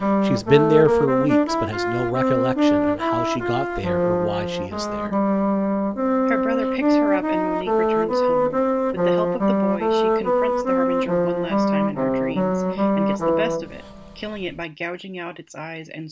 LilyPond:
\new Staff \with { instrumentName = "bassoon" } { \time 4/4 \tempo 4 = 141 g4 a4 ais8 c'8 d'8 e'8 | f'4 c'4 d'4 e'4 | f'4 f2 gis4 | g2 c'2 |
d'4 dis'4 a4 b4 | c'4 f4 g4 a4 | b4 c'4 f4 g4 | c4 fis4 g4 e4 | }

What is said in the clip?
She's been there for weeks, but has no recollection on how she got there or why she is there. Her brother picks her up, and Monique returns home. With the help of the boy, she confronts the Harbinger one last time in her dreams and gets the best of it, killing it by gouging out its eyes and